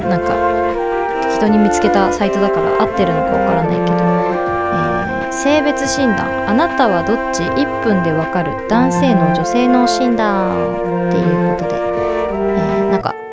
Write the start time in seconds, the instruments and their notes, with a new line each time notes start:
0.00 cello A3, horn F4, flute C5 F5
0.74 cello A#3, flute A#4 G5
1.10 cello C4, horn E4
1.46 cello D4, horn F4, flute A4 F5
1.82 flute B4
2.19 cello C4, horn G4, flute C5 E5
2.54 cello A#3
2.87 cello A3, horn C4, flute F5
3.27 cello G3, flute A#4
3.58 cello F3, horn F4, flute A4 D5
4.31 cello A#3, flute D5 G5
5.06 cello C4, horn E4, flute C5
8.67 cello F3, horn F4, flute A5
9.03 horn E4, flute G5
9.39 cello A3, horn F4, flute F5
10.12 cello A#3, flute D5
10.50 flute A#4
10.86 cello F3, flute C5
11.23 flute A4
11.59 cello A#3, flute A#4 D5
11.94 cello A3
12.28 cello G3, horn G4, flute E5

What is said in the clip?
なんか適当に見つけたサイトだから合ってるのかわからないけど。えー性別診断。あなたはどっち ?1 分でわかる。男性の女性の診断。っていうことで、えーなんか